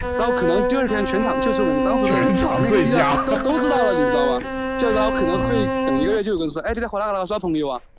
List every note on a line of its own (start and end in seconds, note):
0.01 0.87 B3
0.87 3.51 C4
3.51 4.39 B3
4.43 6.18 C4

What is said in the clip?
然后可能第二天全场就是我们当时的全场那个最佳都都知道了，你知道吗？就然后可能会等一个月就有个人说，哎，你在和哪个哪个耍朋友啊？